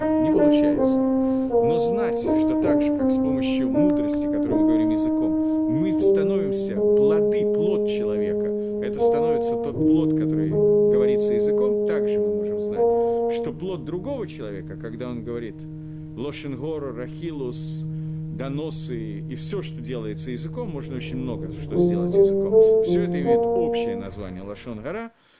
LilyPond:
\new Staff \with { instrumentName = "tuba" } { \time 4/4 \tempo 4 = 80 dis'8 d'8 c'4 ais4 dis'8 d'8 | c'4 d'4 dis'2 | g4 gis2. | ais4 dis4 gis2~ |
gis4 ais4 dis2~ | dis1~ | dis1~ | dis4 f8 g8 a8 f8 ais4 | }